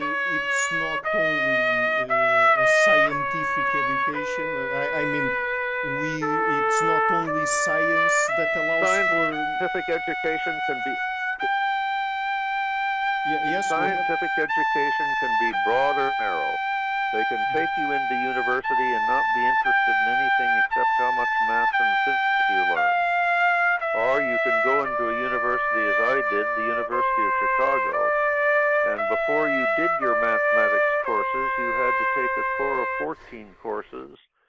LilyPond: \new Staff \with { instrumentName = "trumpet" } { \time 4/4 \tempo 4 = 58 cis''4 dis''4 e''8 dis''8 cis''4 | b'2 a'4 d''4 | e''4 fis''2 g''4~ | g''2 a''4 g''4~ |
g''2 a''4 g''4 | a''4 g''4 f''4 e''4 | d''2 c''4 d''4 | e''4 d''4 c''2 | }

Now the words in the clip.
it's not only uh, a scientific education. I, I, mean, we it's not only science that allows scientific for scientific education can be. Yeah, yes. Scientific education can be broad or narrow. They can take you into university and not be interested in anything except how much math and physics you learn. Or you can go into a university as I did, the University of Chicago, and before you did your mathematics courses, you had to take a core of 14 courses